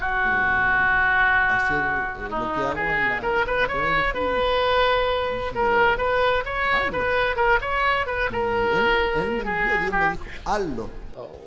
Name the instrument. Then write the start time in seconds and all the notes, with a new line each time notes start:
oboe
0.00 F#4
2.29 D#4
2.75 G#4
3.22 A#4
3.46 B4
3.68 C#5
4.13 B4
5.54 A#4
5.97 B4
6.45 C#5
6.92 B4
7.36 A#4
7.61 C#5
8.06 B4
8.32 A#4
9.44 G#4
9.91 G4